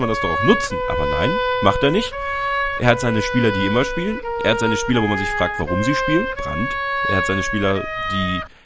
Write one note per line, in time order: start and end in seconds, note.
0.00 0.69 C#5
0.69 2.10 B4
2.11 2.81 C#5
2.82 4.23 B4
4.23 4.93 A#4
4.93 5.63 G#4
5.66 6.35 C5
6.35 7.74 C#5
7.74 8.44 D#5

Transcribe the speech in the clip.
man das doch auch nutzen. Aber nein, macht er nicht. Er hat seine Spieler, die immer spielen. Er hat seine Spieler, wo man sich fragt, warum sie spielen. Brand. Er hat seine Spieler, die